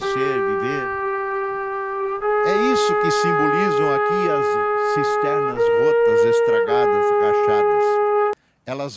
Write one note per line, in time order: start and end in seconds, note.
0.01 2.21 G4
2.21 5.54 G#4
5.56 6.67 A#4
6.67 8.33 G#4